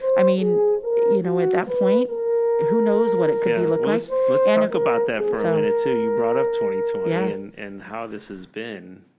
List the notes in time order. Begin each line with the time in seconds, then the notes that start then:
0.00 C5
0.38 G#4
0.83 A#4
1.23 F#4
1.67 B4
2.08 A#4
4.08 C5
4.70 A#4
5.15 G#4
5.37 A#4